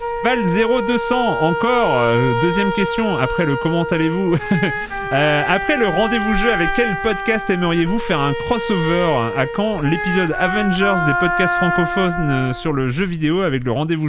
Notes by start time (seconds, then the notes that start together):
0.00 A#4
4.38 G#4
4.89 G4
7.85 A#4
9.83 G#4
10.30 F#4
10.78 F4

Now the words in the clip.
Val 0200, encore, euh, deuxième question, après le comment allez-vous? Euh, Après le rendez-vous jeu, avec quel podcast aimeriez-vous faire un crossover? À quand l'épisode Avengers des podcasts francophones euh, sur le jeu vidéo avec le rendez-vous